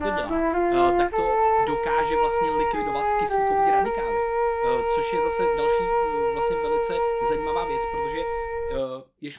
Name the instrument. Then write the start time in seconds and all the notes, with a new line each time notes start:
flute
0.00 D4
0.29 E4
0.53 F4
1.12 A4
1.66 A#4
2.72 G#4
3.29 G4
3.84 A#4